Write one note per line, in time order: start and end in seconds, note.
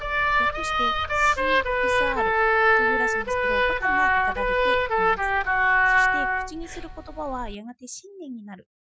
0.00 0.53 D5
0.53 1.07 D#5
1.08 1.35 D5
1.36 1.63 C5
1.64 2.15 B4
2.15 3.24 A4
3.26 3.80 B4
3.80 4.35 F#4
4.35 4.89 B4
4.89 5.16 A4
5.17 5.44 G4
5.45 6.54 F#4